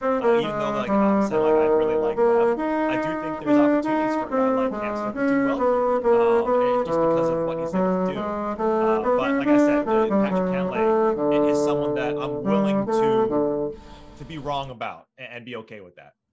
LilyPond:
\new Staff \with { instrumentName = "bassoon" } { \time 4/4 \tempo 4 = 140 c'8 ais8 gis4 g4 dis4~ | dis4 ais4 dis'2 | d'4 dis'4 c'4 gis4 | cis'4 b4 ais4 b4 |
e2 fis4 gis4 | a4 b8 cis'8 d'4 a8 g8 | fis4 a4 d2~ | d4 g4 a4 d4 | }